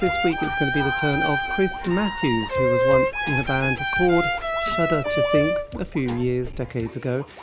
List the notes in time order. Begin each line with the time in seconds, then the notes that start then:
0.00 F5
0.32 G5
1.89 A#5
2.49 C5
3.13 G#5
3.46 G5
3.61 G#5
3.78 G5
4.09 F5
4.41 E5
5.04 D5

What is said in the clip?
This week it's going to be the turn of Chris Matthews, who was once in a band called Shudder to Think a few years, decades ago,